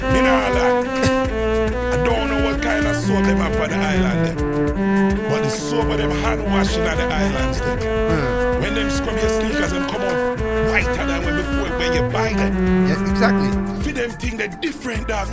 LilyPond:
\new Staff \with { instrumentName = "cello" } { \time 4/4 \tempo 4 = 139 c'4 b4 c'4 a4 | b4 cis'4 d'4 g4 | a8 g8 fis8 e8 d4 g4 | a4 d2 g8 a8 |
b8 g8 c'8 b8 a4 b4 | cis'4 a4 d'8 cis'8 b4 | a4 b8 cis'8 d'8 cis'8 b4 | a8 g8 fis4 g2 | }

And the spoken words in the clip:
Me not lie. I don't know what kind of soap them have on the island them. But the soap of them hand washing at the islands them. Mm. When them scrub your sneakers, them come out whiter than when before when you buy them. Yeah, exactly. For them thing they're different dog.